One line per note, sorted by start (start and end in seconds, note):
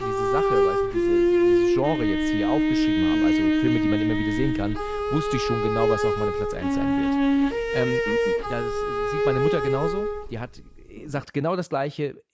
0.00 0.91 G4
0.93 1.82 F4
1.82 4.75 D#4
4.75 6.57 G#4
6.61 7.50 C#4
7.50 8.41 A#4
8.41 10.23 G#4